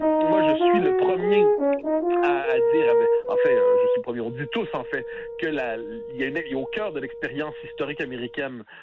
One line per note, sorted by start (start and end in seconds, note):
0.00 0.59 D#4
0.59 0.79 F4
0.79 1.19 F#4
1.20 1.58 G#4
1.58 1.78 C#4
1.83 2.01 D#4
2.01 2.41 F4
2.44 3.24 A#4
3.25 4.05 B4
4.05 8.45 A#4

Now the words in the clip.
Moi, je suis le premier à, dire, en fait, euh, je suis le premier, on dit tous en fait que la, il y, a, au cœur de l'expérience historique américaine